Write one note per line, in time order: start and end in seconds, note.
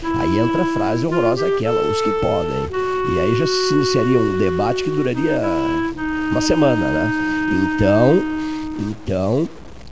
0.01 1.08 E4
1.08 1.35 F4
1.35 1.62 G4
1.62 2.70 A4
2.70 5.12 F#4
5.12 5.39 D#4
5.40 5.94 E4
5.94 8.91 D#4